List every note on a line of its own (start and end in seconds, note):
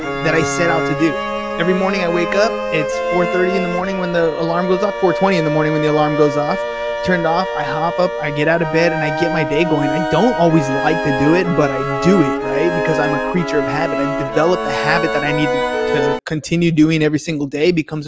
0.00 0.98 C#3
0.00 2.88 G#4
0.00 1.92 C#5
0.00 0.95 F5
0.97 2.88 G#3
0.97 2.88 D#5
1.92 3.83 C5
2.88 3.84 A3
2.88 8.58 F4
2.88 3.82 F5
3.82 8.56 A#3
3.82 10.50 A#4
3.82 8.58 D5
8.56 10.46 D#4
8.56 11.43 D#4
8.56 9.54 G5
9.54 10.49 F#5
10.49 11.44 C4
10.49 14.31 G#4
10.49 11.43 G#5
11.43 12.40 C#4
11.43 12.41 C#4
11.43 12.39 E5
12.40 13.37 C4
12.40 13.36 D#4
12.40 13.36 G#5
13.37 14.27 C#4
13.37 15.25 E4
13.37 14.31 E5
14.27 15.22 A3
14.27 15.26 C#5
14.27 16.19 F#5
15.25 16.19 B3
15.25 16.19 D#4
15.25 15.72 B4
15.72 16.19 A4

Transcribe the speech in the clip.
that I set out to do. Every morning i wake up it's 4.30 in the morning when the alarm goes off 4.20 in the morning when the alarm goes off. Turned off i hop up i get out of bed and i get my day going. I don't always like to do it but i do it right? Because i'm a creature of habit. I've developed a habit that i need to, to continue doing every single day becomes